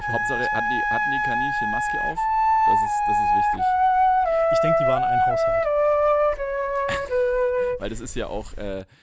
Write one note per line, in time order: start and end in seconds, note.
0.00 2.12 G#5
2.15 2.85 A5
2.85 3.55 G#5
3.56 4.25 F#5
4.25 4.95 E5
4.95 5.30 F#5
5.30 5.64 E5
5.64 6.35 D5
6.37 7.07 C#5
7.09 7.79 B4